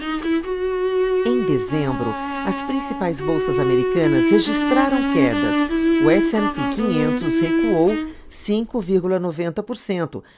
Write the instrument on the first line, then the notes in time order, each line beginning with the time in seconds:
viola
0.00 D#4
0.23 E4
0.43 F#4
1.68 C#4
3.19 F#4
4.01 E4
4.45 D4
4.87 C#4
5.30 D4
5.69 E4
6.36 D4
6.54 C#4
6.79 B3
7.21 E4
7.88 D#4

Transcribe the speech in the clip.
Em dezembro, as principais bolsas americanas registraram quedas. O S&P 500 recuou 5,90%,